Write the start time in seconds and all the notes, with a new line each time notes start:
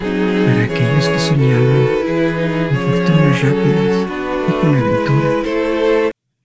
0.00 F#3 C4 D#4 G#4
0.67 E3 C#4 G#4 C#5
1.36 D#3 F#4 A4 B4
2.01 E3 E4 G#4
2.35 D#4
2.73 F3 C#4 C#5
3.39 F#3 A4
3.77 F#4
4.08 B3 D4 B4
4.40 A3
4.76 G#3 E4 B4
5.43 A3 A4 C5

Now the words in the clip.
para aquellos que soñaban con fortunas rápidas y con aventuras.